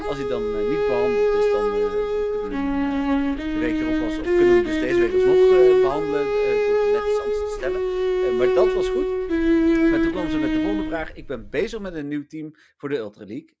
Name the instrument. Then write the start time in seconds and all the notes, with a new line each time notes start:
viola
0.00 G#4
2.51 C#4
3.38 D#4
4.25 F4
4.65 D#4
4.88 F4
5.09 F#4
5.90 G#4
7.61 F#4
9.29 E4
10.15 D#4